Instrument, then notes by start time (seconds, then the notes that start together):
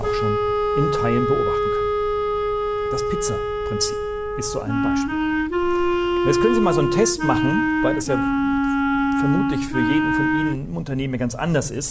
clarinet
0.01 G#4
4.66 C#4
5.07 D#4
5.49 F4
7.17 D#4
8.05 C#4
9.70 D#4